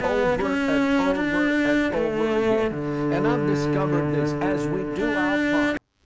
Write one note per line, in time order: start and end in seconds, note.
0.00 0.38 B3
0.41 1.15 C#4
1.15 1.92 D4
1.94 2.71 A3
2.71 4.99 D3
4.99 5.76 D4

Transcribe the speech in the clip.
Over and over and over again. And I've discovered this as we do our part,